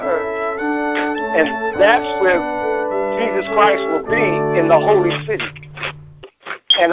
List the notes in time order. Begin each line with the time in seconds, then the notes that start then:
0.00 C#4 E4 A4 E5
0.58 D4 F#5
1.15 A3 C#4 A5
1.73 D4 F#5
2.01 C#4
2.31 B3 B4
2.61 A3
2.90 G3 E5
3.44 A3 C#4 A4
3.75 G4
4.04 D3 A3 F#4 D5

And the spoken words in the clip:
earth. And that's where Jesus Christ will be in the holy city. And